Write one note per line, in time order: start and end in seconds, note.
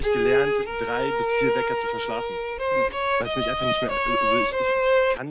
0.02 0.65 G#4
0.65 2.58 A#4
2.58 2.90 C5
2.91 3.24 C#5
3.24 3.88 D#5
3.88 4.51 C#5
4.51 5.16 C5